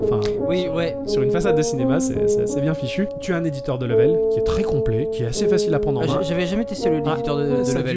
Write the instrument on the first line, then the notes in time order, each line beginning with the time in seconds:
tuba
0.00 G#3
0.39 C#4
1.06 G#3
1.44 A#3
1.78 C4
2.14 G#3
2.48 C#4
3.89 A3
5.35 G#3
6.07 C#4
6.81 A#3
7.48 B3